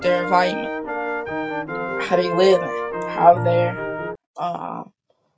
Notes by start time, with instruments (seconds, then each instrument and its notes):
0.00 tuba D4, trombone F4, horn A#4, trumpet F5
0.41 trombone D#4, tuba D#4, trumpet G5
0.84 tuba A#3, trombone D4, trumpet F5
1.25 tuba D#3, trombone D#4, trumpet G5
1.48 trombone D4
1.66 tuba F3, trombone C4, horn A4, trumpet F5
1.87 tuba G3, horn A#4
2.07 tuba A3, trombone F4, trumpet C5, horn C5
2.49 tuba A#3, trumpet D5
2.70 horn A#4
2.92 tuba F3, trombone D#4, trumpet C5
3.14 horn A4
3.32 tuba A#2, trombone D4, horn F4, trumpet A#4
3.74 tuba D#3, trombone D#4, horn G4
3.97 tuba F3, horn G#4